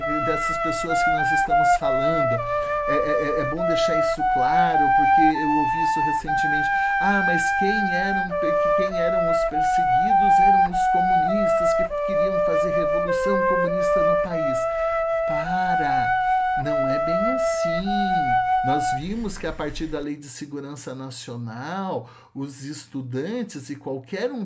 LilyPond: \new Staff \with { instrumentName = "flute" } { \time 4/4 \tempo 4 = 101 e''4. f''8 g''8 f''8 e''4 | d''2 e''4 fis''4 | g''4 a''4. g''4.~ | g''2 d''4 e''4 |
fis''4 g''4 fis''4 e''4 | d''2 c''4 d''4 | e''2 fis''2 | e''2 fis''2 | }